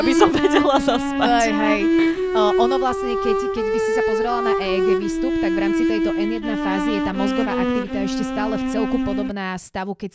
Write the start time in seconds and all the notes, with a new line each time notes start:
0.01 E4
0.34 D4
0.70 C#4
1.44 D4
1.79 E4
2.14 F#4
2.86 G4
3.56 A4
4.27 G4
4.65 F#4
5.00 E4
6.42 D4
7.14 C4
7.48 B3
7.88 C4